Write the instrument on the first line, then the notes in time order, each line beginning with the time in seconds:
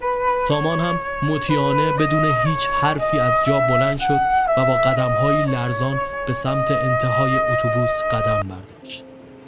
flute
0.00 B4
0.50 C#5
1.48 B4
1.97 D#5
2.45 C#5
2.98 D#5
3.44 E5
3.99 F#5
4.47 E5
4.96 D#5
5.46 C#5
6.44 D#5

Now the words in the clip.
سامان هم متیانه بدون هیچ حرفی از جا بلند شد و با قدم های لرزان به سمت انتهای اتوبوس قدم برداشت.